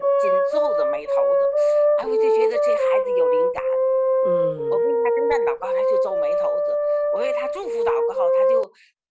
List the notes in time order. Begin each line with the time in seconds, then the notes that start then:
0.00 C#5
0.50 D5
1.04 C#5
1.52 D5
2.03 A4
2.53 D5
2.78 C5
3.03 B4
3.54 C5
4.56 A#4
5.60 C5
6.08 D5
7.62 A#4
8.13 C5